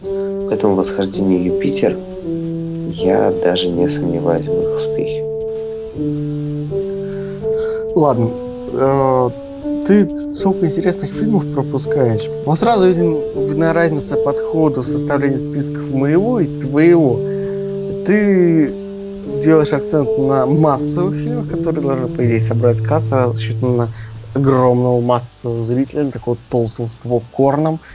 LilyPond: \new Staff \with { instrumentName = "tuba" } { \time 4/4 \tempo 4 = 81 g4. fis8 g8 fis8 e4 | a4 d4 a2 | d4 g4 a4 b4 | cis'4 d'4 g4 d4 |
a4 b8 a8 g4 a4 | d2. g4~ | g2 gis4 a4 | d4 e4 a,2 | }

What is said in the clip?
Поэтому восхождение Юпитер я даже не сомневаюсь в их успехе. Ладно, э, ты столько интересных фильмов пропускаешь. Но сразу видна разница подхода в составлении списков моего и твоего. Ты делаешь акцент на массовых фильмах, которые должны, по идее, собрать кассу, рассчитана на огромного массового зрителя, такого толстого с попкорном,